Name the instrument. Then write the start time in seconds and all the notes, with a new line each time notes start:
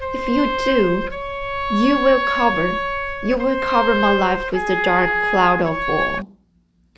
oboe
0.00 C5
1.10 C#5
3.38 C5
4.53 G#4
5.64 C#5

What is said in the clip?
If you do, you will cover, you will cover my life with the dark cloud of woe.